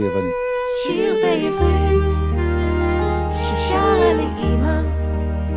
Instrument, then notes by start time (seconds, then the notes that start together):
violin
0.00 B4
0.95 A4
1.41 G4
2.35 F4
3.36 A#4
3.81 A4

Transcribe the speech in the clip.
יווני. שיר בעברית ששרה לי אמא